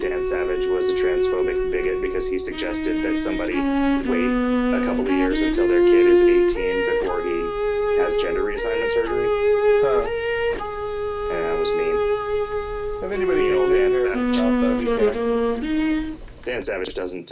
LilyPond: \new Staff \with { instrumentName = "viola" } { \time 4/4 \tempo 4 = 119 fis'1~ | fis'4 dis'2 cis'4 | b2 cis'8 dis'8 f'4~ | f'4 ais'4 gis'2~ |
gis'4 ais'4 gis'2 | ais'4 gis'2.~ | gis'2 fis'2 | b4. ais16 gis16 ais4 dis'4 | }